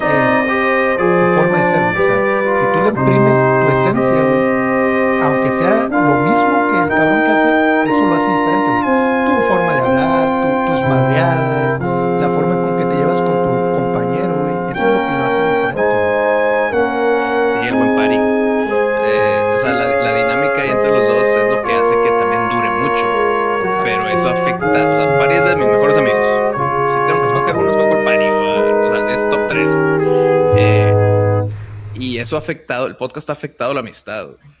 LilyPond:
<<
  \new Staff \with { instrumentName = "trumpet" } { \time 4/4 \tempo 4 = 61 dis''4 d''2 c''4 | dis''2 f''4 g''4 | ais''4 gis''4 g''2 | f''2. g''4 |
gis''4 fis''4 gis''2 | f''4 dis''4 cis''2~ | cis''4 f''4 dis''4 cis''4 | dis''4 b'4 ais'8 gis'4. | }
  \new Staff \with { instrumentName = "horn" } { \time 4/4 d''8 c''4. b'4 g'4 | c''2 ais'2~ | ais'4 c''2~ c''8 ais'8 | gis'2. ais'4 |
c''4 ais'4 gis'4 c''4 | cis''4 c''4 ais'2~ | ais'8 c''8 cis''4 c''4 gis'4 | ais'4. gis'8 g'4 dis'4 | }
  \new Staff \with { instrumentName = "trombone" } { \time 4/4 dis'8 g'8 gis'8 d'8 g'8 f'8 dis'4 | g'2 f'4 dis'4 | f'2. e'4 | c'2. cis'4 |
dis'4 cis'4 dis'4 gis'4~ | gis'2 f'2 | fis'4 gis'4. fis'8 f'4 | dis'2 cis'8 b4. | }
  \new Staff \with { instrumentName = "tuba" } { \time 4/4 c'4 f4 g4 c4 | c'2 d'4 dis'4 | d'4 c'8 ais8 c'4 c4 | f2. ais4 |
gis4 ais4 c'4 gis4 | cis'4 gis4 ais4. gis8 | fis8 f8 dis8 cis8 gis4 cis4 | g4 gis4 dis4 gis,4 | }
>>